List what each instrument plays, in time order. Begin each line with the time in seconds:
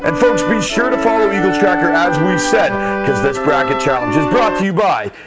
0.00 bassoon B3, clarinet D4, oboe B4, flute D5
0.68 bassoon C#4, clarinet E4, oboe A4, flute E5
1.32 clarinet D4, bassoon D4, flute F#5
2.01 bassoon B3, oboe G4, flute G5
2.66 bassoon G3, clarinet G4, oboe B4
3.32 bassoon C4, oboe E5, flute A5
3.99 bassoon D4, clarinet F#4, oboe D5
4.31 oboe C5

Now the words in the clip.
And folks, be sure to follow Eagles Tracker as we said, because this bracket challenge is brought to you by